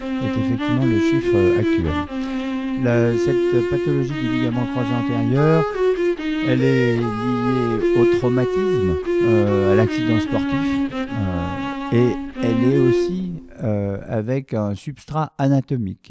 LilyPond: \new Staff \with { instrumentName = "viola" } { \time 4/4 \tempo 4 = 146 c'4. d'8 e'4 f'4 | e'8 d'8 c'2 f'4~ | f'2 dis'4 cis'4~ | cis'4 gis'4 fis'8 f'8 dis'4 |
ais'4 gis'2 f'4 | fis'2 f'4 fis'4 | dis'4 cis'4. c'8 cis'4~ | cis'2 c'4 f'4 | }